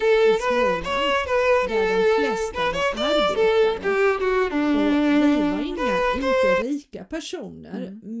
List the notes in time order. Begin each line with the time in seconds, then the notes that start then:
0.00 A4
0.39 B4
0.84 C#5
1.26 B4
1.67 A4
2.53 B4
2.73 C#5
2.97 D5
3.35 A4
3.82 G4
4.20 F#4
4.50 D4
5.77 B4
6.21 C5